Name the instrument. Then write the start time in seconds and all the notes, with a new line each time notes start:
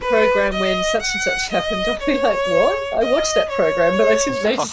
violin
0.01 B4
0.51 D#5
0.99 F#5
1.49 D#5
1.99 C#5
3.01 D#5
3.48 C#5